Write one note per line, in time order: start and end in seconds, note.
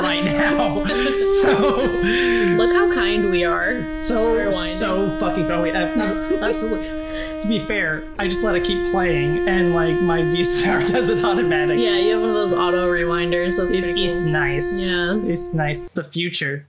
0.01 0.89 D4
0.89 1.80 G4
1.80 3.60 F4
3.60 8.14 D#4
8.20 15.88 F4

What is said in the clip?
right now. so Look how kind we are. so Rewinding. so fucking fun. We- ab- ab- Absolutely. to be fair, I just let it keep playing, and like my VCR does it automatically. Yeah, you have one of those auto rewinders. That's It's, pretty it's nice. Yeah. It's nice. It's the future.